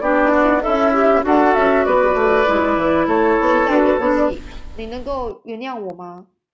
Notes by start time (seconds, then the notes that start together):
0.00 B3 D4 G4 D5
0.31 F#4
0.61 C#4 E4 A4 E5
0.93 G4
1.22 D4 F#4 A4 F#5
1.54 C#4 E5
1.85 B3 B4 D5
2.14 A3
2.46 G#3 E4
2.76 E3
3.07 A3 A4 C#5
3.40 B3
3.67 D4 F#4 B4
3.98 B3 D4 C#5
4.16 D5